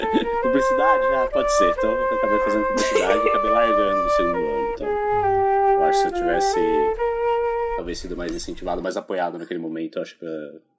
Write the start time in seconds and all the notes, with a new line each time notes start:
0.00 A4
0.23 A#4
0.42 C5
1.31 D5
1.76 C5
3.05 D5
4.33 A#4
4.81 G#4
5.22 G4
6.10 F4
6.32 G4
6.52 A4
6.97 A#4